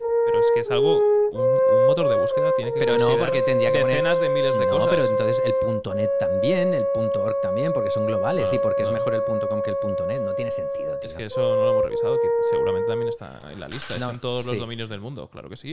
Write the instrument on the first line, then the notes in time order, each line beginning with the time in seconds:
horn
0.00 A#4
0.65 G#4
1.34 C5
1.98 C#5
2.29 C5
2.63 A#4
3.25 C5
5.88 C#5
11.30 C5
11.89 A#4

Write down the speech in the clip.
pero es que es algo un, un motor de búsqueda tiene que Pero no, porque tendría que poner. decenas de miles de no, cosas. pero entonces el .net también, el .org también, porque son globales No, y porque es no. mejor el .com que el .net. No tiene sentido, tío. Es que eso no lo hemos revisado, que seguramente también está en la lista. No, Están todos los dominios del mundo, claro que sí.